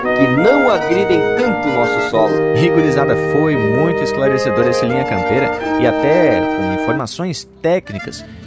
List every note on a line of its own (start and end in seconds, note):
0.00 0.71 B3
0.00 1.42 D#4
0.00 0.35 F#4
0.00 0.36 D#5
0.36 0.71 G#4
0.36 0.71 F5
0.71 1.06 A#3
0.71 1.75 A#4
0.71 1.42 F#5
1.08 1.42 G#3
1.42 2.11 A#3
1.42 2.12 D4
1.42 2.11 F5
1.75 2.09 G#4
2.11 3.50 D#3
2.11 3.51 A#3
2.11 3.51 G4
2.11 4.89 D#5
3.51 4.21 G3
3.51 4.20 D#4
3.51 4.21 A#4
4.21 4.56 G#3
4.21 4.91 G#4
4.21 4.90 C5
4.56 5.60 A#3
4.89 5.60 D4
4.89 6.99 A#4
4.89 5.58 F5
5.60 7.00 D#4
5.60 6.99 G5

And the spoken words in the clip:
que não agridem tanto o nosso solo. Rigorizada foi muito esclarecedor esse linha campeira e até com informações técnicas